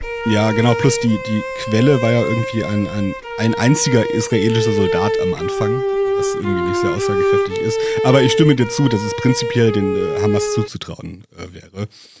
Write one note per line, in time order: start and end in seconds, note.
0.01 1.07 A#4
1.07 3.21 C5
3.22 4.29 A#4
4.29 5.36 A4
5.38 6.43 G4
6.43 6.96 F4
6.97 7.49 G4
7.49 8.56 A4
8.57 9.64 A#4
9.64 10.68 G#4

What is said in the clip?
Ja, genau, plus die, die Quelle war ja irgendwie ein, ein, ein einziger israelischer Soldat am Anfang, was irgendwie nicht sehr aussagekräftig ist. Aber ich stimme dir zu, dass es prinzipiell den äh, Hamas zuzutrauen äh, wäre.